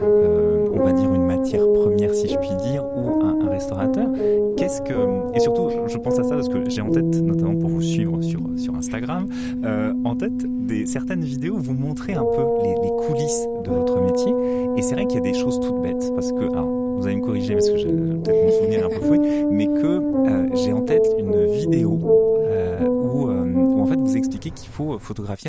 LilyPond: \new Staff \with { instrumentName = "tuba" } { \time 4/4 \tempo 4 = 79 gis4 c'4 gis4 cis'4 | dis'8 cis'8 c'8 gis8 cis'8 b8 ais4 | b4 e2 b4~ | b1 |
ais2 b2~ | b2. gis8 e8 | a4 d'4. c'8 b8 a8 | gis8 e8 a4 b4 c'4 | }